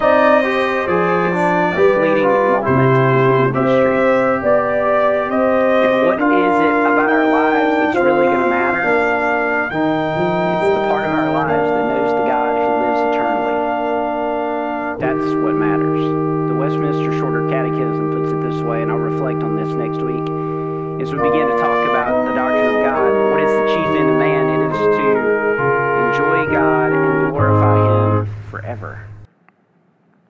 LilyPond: <<
  \new Staff \with { instrumentName = "trumpet" } { \time 4/4 \tempo 4 = 68 dis''4 d''2 c''4 | e''4 d''4 dis''4 f''4 | g''4 f''2 g''4~ | g''4 f''2.~ |
f''4 dis''2.~ | dis''1 | d''4 dis''4 cis''2 | c''8 ais'2~ ais'8 gis'4 | }
  \new Staff \with { instrumentName = "horn" } { \time 4/4 d''8 c''4. b'4 g'4 | c''4 d''4 c''4 ais'4~ | ais'4 c''4 ais'2~ | ais'1~ |
ais'1~ | ais'1~ | ais'4. gis'8 ais'4 g'4 | gis'2 g'4 dis'4 | }
  \new Staff \with { instrumentName = "trombone" } { \time 4/4 dis'8 g'8 gis'8 d'8 g'8 f'8 e'4 | g'2. f'4 | dis'8 d'8 c'4 d'4 dis'4~ | dis'4 d'2.~ |
d'4 g'2.~ | g'1 | f'4 dis'2.~ | dis'4 f'4 dis'8 cis'8 c'4 | }
  \new Staff \with { instrumentName = "tuba" } { \time 4/4 c'4 f4 g4 c4 | c'4 b4 c'4 d'4 | dis'4 f'4 ais4 dis8 f8 | g8 dis8 ais2.~ |
ais4 dis2.~ | dis1 | ais4 b4 g4 dis4 | gis4 cis4 dis4 gis,4 | }
>>